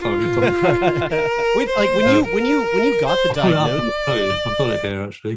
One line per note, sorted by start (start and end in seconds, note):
0.00 1.10 F4
1.10 1.66 A#4
1.66 2.22 C5
2.23 3.05 A#4
3.05 3.33 C5
3.35 4.89 D5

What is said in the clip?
So I just Wait, like when you when you when you got the I'll pull it up diagnosis, I'll tell you. I've got it here actually.